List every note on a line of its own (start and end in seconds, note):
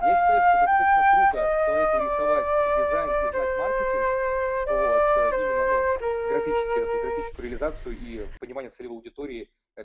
0.00 0.66 F5
0.66 1.32 G5
1.33 1.98 D#5
1.98 3.32 D5
3.32 4.66 C5
4.66 5.31 D5
5.31 5.98 C5
6.00 7.33 A#4